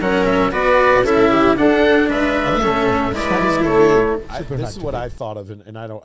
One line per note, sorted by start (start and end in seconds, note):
0.00 0.52 F#3
0.00 0.51 C#4
0.00 0.52 A#4
0.00 0.25 F#5
0.25 0.51 E5
0.51 1.03 B3
0.51 1.03 F#4
0.51 1.04 B4
0.51 1.05 D5
1.03 1.55 C#4
1.03 1.56 E4
1.03 1.30 A4
1.03 1.56 E5
1.30 1.57 G4
1.56 2.08 D4
1.56 2.61 D4
1.56 2.09 A4
1.56 2.09 F#5
2.08 2.61 G#3
2.08 2.61 B4
2.08 3.14 E5
2.61 3.11 A3
2.61 3.12 C#4
2.61 3.13 A4
3.11 3.63 G#3
3.11 4.16 E4
3.11 3.63 B4
3.11 3.64 D5
3.63 4.18 A3
3.63 4.15 A4
3.63 4.17 C#5